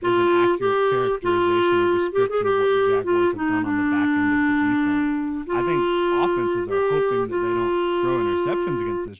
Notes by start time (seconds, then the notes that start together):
0.02 F4
0.58 G4
1.22 F4
2.12 G4
2.29 G#4
2.43 G4
3.03 F4
3.34 D#4
3.63 D4
5.46 F4
6.67 G4
7.28 F4